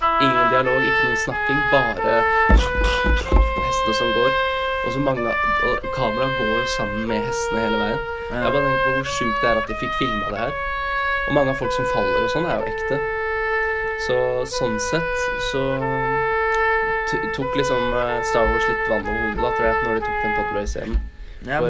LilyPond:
\new Staff \with { instrumentName = "oboe" } { \time 4/4 \tempo 4 = 93 e'4 a'4 gis'4 a'4 | b'4 c''2. | d''4 c''2 ais'4~ | ais'4 c''4 cis''4 dis''4 |
cis''2 b'4. a'8~ | a'2~ a'8 b'4.~ | b'8 a'2~ a'8 b'4 | a'4. gis'8 a'4 gis'4 | }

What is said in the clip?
Ingen dialog, ikke noen snakking, bare hestene som går. Og så mange Og kameraet går jo sammen med hestene hele veien. Ja. Jeg bare tenker på hvor sjukt det er at de fikk filma det her. Og mange av folk som faller og sånn, er jo ekte. Så sånn sett så tok liksom eh, Star Wars litt vann over hodet, da, tror jeg, når de tok den Podray-scenen. Ja, For